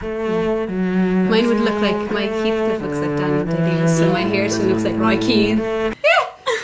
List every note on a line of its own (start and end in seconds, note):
0.01 0.68 A3
0.68 1.37 F#3
1.37 2.07 G#3
2.12 2.79 A3
2.79 3.46 D3
3.46 4.16 E3
4.18 5.57 A2
5.57 5.92 A3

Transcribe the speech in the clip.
yeah I Mine would like- look like my Heathcliff looks like Daniel Day Lewis, and my Yeah. Hareton looks like Roy Roy Keane. Keane.